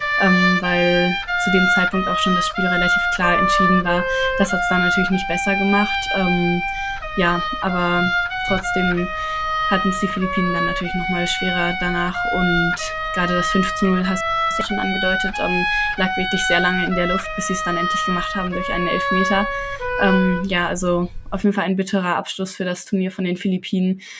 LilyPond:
\new Staff \with { instrumentName = "oboe" } { \time 4/4 \tempo 4 = 94 d''4 g''4 f''4 dis''4 | f''4 d''4 c''4 f''4 | g''2. dis''4 | f''4 fis''8 f''8 dis''2 |
cis''4 fis''2 f''4 | dis''2 e''4 fis''4 | gis''4 fis''4. e''8 dis''4~ | dis''4 cis''2 b'4 | }